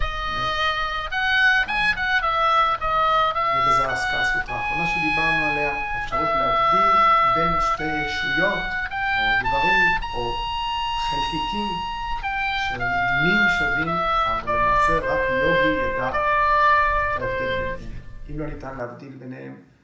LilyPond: \new Staff \with { instrumentName = "oboe" } { \time 4/4 \tempo 4 = 108 dis''2 fis''4 gis''8 fis''8 | e''4 dis''4 e''4 fis''4 | gis''2. e''4~ | e''2 fis''2 |
g''4 a''4 ais''2~ | ais''2 g''4 f''4~ | f''4 e''4 d''4 c''4~ | c''4 d''2 c''4 | }